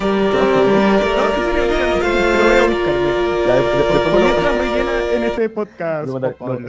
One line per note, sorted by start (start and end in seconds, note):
0.00 0.32 G3
0.00 1.35 G4
0.00 2.03 A#4
0.00 1.68 D5
0.32 0.65 C4
0.65 0.99 G3
1.03 1.34 A3
1.34 2.01 A#3
1.34 5.38 F4
1.68 2.01 D#5
2.01 2.68 A3
2.01 2.70 C5
2.01 2.67 F5
2.67 5.37 A#3
2.67 5.38 A#4
2.67 5.37 D5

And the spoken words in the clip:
¿cómo? No, en serio, mira, te lo voy a buscar, mira. Ya, de- de- Por, lo- mientras rellena en este podcast, No, no, Pablo.